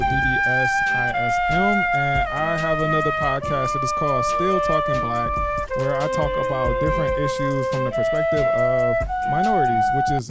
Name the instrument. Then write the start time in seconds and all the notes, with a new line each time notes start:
flute
0.00 G5
1.13 F5
2.25 D#5
3.40 D5
5.69 C5
7.91 E5
9.06 F#5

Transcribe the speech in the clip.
D D S I S M. And I have another podcast that is called Still Talking Black, where I talk about different issues from the perspective of minorities, which is